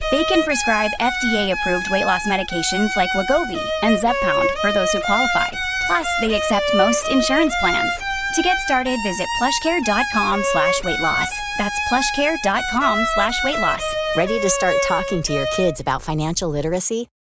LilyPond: \new Staff \with { instrumentName = "violin" } { \time 4/4 \tempo 4 = 122 dis''4 gis''4 fis''4 gis''4~ | gis''4 fis''2~ fis''16 dis''8.~ | dis''16 cis''4 dis''4 f''4 fis''8.~ | fis''16 f''8 dis''8 d''4 dis''4 f''8.~ |
f''16 g''4.~ g''16 ais''2 | gis''4 cis''4 fis''4 gis''4~ | gis''4. fis''8 e''4 fis''8 e''8 | dis''4 cis''2 dis''4 | }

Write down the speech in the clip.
They can prescribe FDA-approved weight loss medications like Wagovi and Zepbound for those who qualify. Plus, they accept most insurance plans. To get started, visit plushcare.com slash weight loss. That's plushcare.com slash weight loss. Ready to start talking to your kids about financial literacy?